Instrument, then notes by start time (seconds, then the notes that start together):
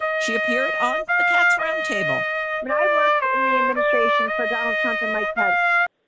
trumpet
0.00 D#5
1.07 F5
1.58 D#5
2.68 D5
3.20 C5
3.75 D5
4.27 D#5
5.35 F5